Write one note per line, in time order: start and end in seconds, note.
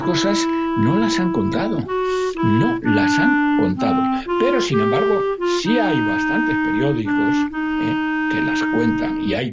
0.00 1.85 E4
1.85 2.32 F#4
2.34 2.81 E4
2.81 3.74 D4
3.74 4.21 C4
4.25 4.69 F4
4.69 5.38 G4
5.38 5.61 F4
5.63 7.02 D#4
7.02 7.49 D4
7.49 9.37 D#4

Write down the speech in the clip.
cosas no las han contado, no las han contado. Pero, sin embargo, sí hay bastantes periódicos ¿eh? que las cuentan y hay